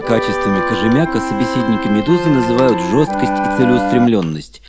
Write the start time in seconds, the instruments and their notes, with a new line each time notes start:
0.00 bassoon B3, clarinet G4, oboe D5, flute G5
0.53 clarinet F4
1.01 bassoon C4, clarinet E4, oboe C5
2.05 bassoon F3, clarinet F4, flute A5
2.57 clarinet E4
3.05 bassoon G3, clarinet D4, oboe B4, flute G5
3.59 flute F5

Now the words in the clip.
качествами Кожемяка собеседники «Медузы» называют жесткость и целеустремленность.